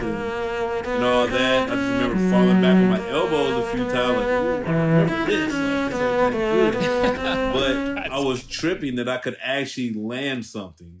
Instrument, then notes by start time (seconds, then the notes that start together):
cello
0.00 A#3
0.84 B3
1.30 C4
1.68 C#4
2.12 F#3
2.96 A#3
3.77 B3
4.66 E3
5.08 E4
5.29 D#4
5.49 C#4
5.91 B3
6.32 A3
6.73 B3
7.16 C4
7.59 C#4